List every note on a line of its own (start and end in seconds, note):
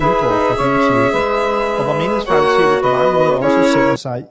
0.00 0.27 E4
0.00 2.27 G#4
0.00 0.56 B4
0.00 2.24 E5
0.29 0.57 D#4
0.56 1.13 C#4
0.56 1.11 C#5
1.11 2.26 G#3
1.11 2.24 B4
2.24 2.82 A#3
2.24 3.40 F#4
2.24 2.80 C#5
2.24 2.82 F#5
2.80 3.38 B3
2.80 3.37 B4
2.80 3.39 D#5
3.39 3.96 C#4
3.39 3.96 E4
3.39 3.69 G#4
3.39 3.96 C#5
3.70 3.96 A#4